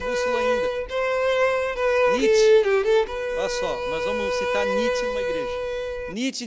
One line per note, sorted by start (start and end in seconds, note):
0.00 0.86 B4
0.89 1.75 C5
1.75 2.19 B4
2.20 2.64 A4
2.64 2.84 G4
2.84 3.06 A4
3.07 6.14 B4